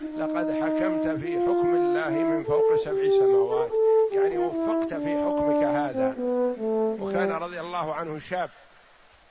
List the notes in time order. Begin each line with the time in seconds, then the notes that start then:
0.00 D#4
1.22 F4
2.02 E4
2.44 A4
2.87 G4
3.48 A4
3.56 A#4
3.69 A4
4.10 G4
4.32 F4
4.49 E4
4.91 D4
5.92 C4
6.16 B3
6.56 A3
6.97 G3